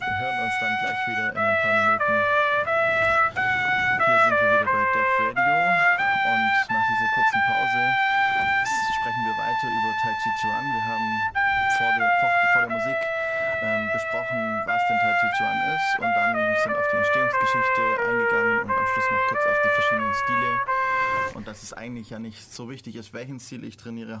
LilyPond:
\new Staff \with { instrumentName = "trumpet" } { \time 4/4 \tempo 4 = 90 fis''2 e''4 d''4 | e''4 fis''4 e''8 d''8 c''4 | f''4 g''4 a''4 g''4~ | g''4 a''2.~ |
a''4 g''4 f''4 e''4~ | e''2 f''4 g''4 | f''8 dis''8 d''4 c''4 ais'4 | c''4 d''4 cis''4 c''4 | }